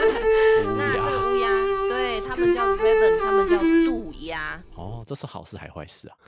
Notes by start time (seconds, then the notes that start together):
0.00 A4
0.14 A#4
0.21 A4
0.64 G4
2.37 F4
2.57 G4
2.79 A4
3.19 G4
3.48 F4
3.59 E4